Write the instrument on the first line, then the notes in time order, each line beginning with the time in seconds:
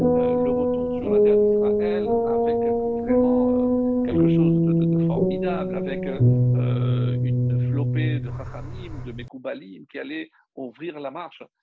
tuba
0.00 B3
1.05 G#3
2.05 A#3
3.07 B3
4.11 E3
5.18 F#3
6.19 B2